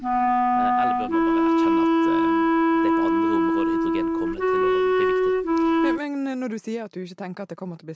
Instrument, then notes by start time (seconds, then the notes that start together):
clarinet
0.00 B3
1.08 E4
4.37 F#4
5.43 E4